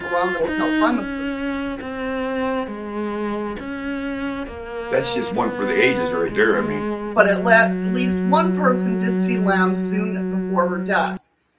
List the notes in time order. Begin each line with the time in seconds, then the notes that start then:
0.00 F4
0.47 D#4
0.89 C#4
1.80 C4
2.67 G#3
3.59 C#4
4.47 A#3
5.35 B3
6.28 G#3
7.16 F#3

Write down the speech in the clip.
around the hotel premises. That's just one for the ages, right there. I mean, But at, la- at least one person did see Lam soon before her death.